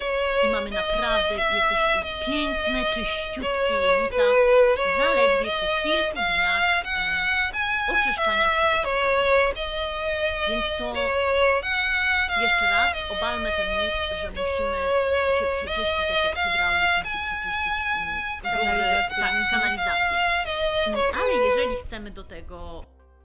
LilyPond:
\new Staff \with { instrumentName = "violin" } { \time 4/4 \tempo 4 = 88 cis''4 dis''4 e''4 dis''4~ | dis''4 cis''4 b'4 cis''4 | dis''4 f''4 fis''4 gis''4 | e''4 cis''4 dis''2 |
cis''4 fis''4 f''4 dis''4~ | dis''4 cis''2 dis''4 | f''4 gis''2 f''4 | fis''4 f''4 dis''8. cis''16 b'4 | }